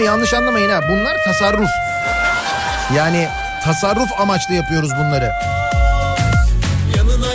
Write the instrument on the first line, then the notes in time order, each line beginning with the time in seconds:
trumpet
0.00 D5
0.79 D#5
1.61 F5
2.42 G5
4.88 F5